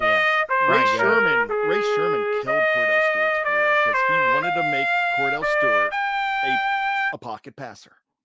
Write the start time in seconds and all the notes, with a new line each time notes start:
0.00 D#5
0.49 C5
0.98 A#4
1.49 G#4
2.46 D#5
3.44 D5
3.93 C5
4.42 F5
5.41 D5
5.91 G5